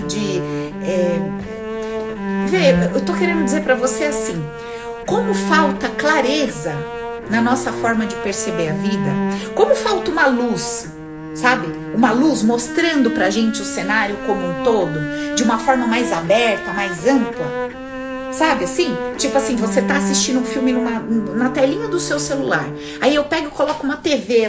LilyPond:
\new Staff \with { instrumentName = "cello" } { \time 4/4 \tempo 4 = 83 d4 g4 a4 g8 f8 | g4 a4 ais4 g4 | a4 ais4 ais,4 ais8 a8 | g4 a4 ais4 dis4~ |
dis4. dis'4 cis'4 c'8~ | c'8 d'4 e'4 f'4 ais8 | b8 c'4. b8 a8 g4 | a4 d2. | }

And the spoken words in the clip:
de é, vê, eu tô querendo dizer para você assim, como falta clareza na nossa forma de perceber a vida, como falta uma luz, sabe? Uma luz mostrando pra gente o cenário como um todo, de uma forma mais aberta, mais ampla. Sabe assim? Tipo assim, você tá assistindo um filme numa, na telinha do seu celular. Aí eu pego e coloco uma TV